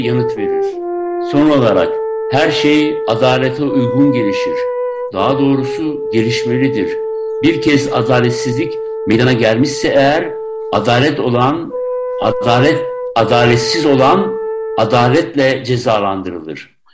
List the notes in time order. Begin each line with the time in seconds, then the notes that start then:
0.00 A4
0.36 G4
0.72 F4
1.47 A4
3.66 B4
5.15 A4
5.49 G#4
5.82 A4
11.69 B4
13.16 A4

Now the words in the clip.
yanıt verir. Son olarak her şey adalete uygun gelişir. daha doğrusu gelişmelidir. Bir kez adaletsizlik meydana gelmişse eğer adalet olan, adalet adaletsiz olan adaletle cezalandırılır.